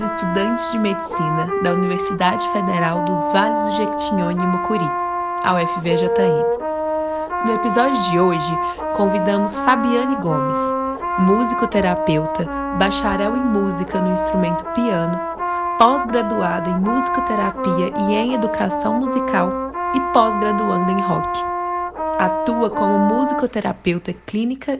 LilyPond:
\new Staff \with { instrumentName = "trombone" } { \time 4/4 \tempo 4 = 82 e'4. f'8 g'4 f'4 | d'2 f'2 | ais4 dis'4 f'2 | dis'4 cis'4 c'4 f'4 |
dis'4 cis'2 dis'4 | e'4 f'4 e'4 f'4 | c'8 d'8 dis'8 d'8 c'4 f'4~ | f'2 dis'4 d'4 | }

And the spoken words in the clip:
estudantes de medicina da Universidade Federal dos Vales do Jequitinhonha e Mucuri, a UFVJM. No episódio de hoje, convidamos Fabiane Gomes, músico-terapeuta, bacharel em música no instrumento piano, pós-graduada em musicoterapia e em educação musical e pós-graduanda em rock. Atua como musicoterapeuta clínica